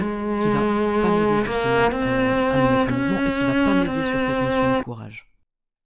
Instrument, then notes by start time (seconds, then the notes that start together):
cello
0.00 G#3
1.46 A#3
1.91 C4
2.89 C#4
3.86 C4